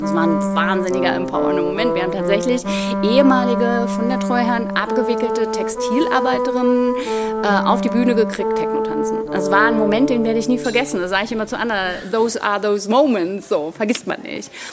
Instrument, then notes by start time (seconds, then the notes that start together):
bassoon
0.00 G3
0.87 C3
1.31 D3
1.74 E3
2.16 F3
2.64 G3
4.84 A3
5.74 B3
7.04 A3
7.47 G3
8.37 A3
9.24 D3